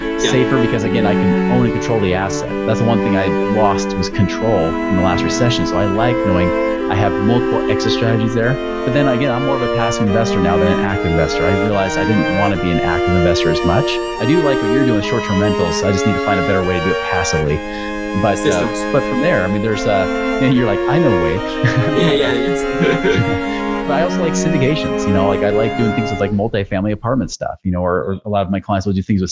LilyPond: <<
  \new Staff \with { instrumentName = "violin" } { \time 4/4 \tempo 4 = 73 a'2. b'4~ | b'4 e''2~ e''16 c''8.~ | c''16 g'2 dis''4 d''8.~ | d''16 dis''4 f''4 g''4 f''8.~ |
f''16 ais''2 b''8 ais''8 f''8.~ | f''16 g''4 gis''2~ gis''8. | f''4 cis''4 dis''4 f''4~ | f''4 dis''2 f''4 | }
  \new Staff \with { instrumentName = "violin" } { \time 4/4 e'4 fis'2 g'4~ | g'4 e'2.~ | e'2~ e'16 f'4.~ f'16~ | f'16 g'4 gis'4 ais'8 c''8 d''8.~ |
d''4~ d''16 dis''2 cis''8.~ | cis''4~ cis''16 c''2~ c''8.~ | c''4 ais'4. gis'4. | ais'2 gis'2 | }
  \new Staff \with { instrumentName = "viola" } { \time 4/4 cis'2 d'2~ | d'4 b2~ b16 c'8.~ | c'2.~ c'16 ais8.~ | ais8. dis'4 d'8 dis'4 f'8.~ |
f'4~ f'16 g'4 gis'4.~ gis'16~ | gis'16 ais'4 dis'2~ dis'8. | c'4 f'4 dis'4 cis'4~ | cis'2 c'4 gis4 | }
  \new Staff \with { instrumentName = "cello" } { \time 4/4 a4 fis4 d4 g4~ | g4 gis2~ gis16 a8.~ | a16 c'2 a4 ais8.~ | ais16 g4 ais4 dis4 ais8.~ |
ais4~ ais16 dis'4 gis4 cis'8.~ | cis'16 ais4 gis2~ gis8. | a4 ais4 c'4 cis'8 c'8 | ais8 gis8 fis4 gis4 cis4 | }
>>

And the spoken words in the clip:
yeah. safer because again, I can own and control the asset. That's the one thing I lost was control in the last mm-hmm. recession. So I like knowing I have multiple exit strategies there. But then again, I'm more of a passive investor now than an active investor. I realized I didn't want to be an active investor as much. I do like what you're doing with short-term rentals. I just need to find a better way to do it passively. But uh, but from there, I mean, there's uh and you're like, I know way. yeah, yeah, yes. but I also like syndications, you know, like I like doing things with like multifamily apartment stuff, you know, or, or a lot of my clients will do things with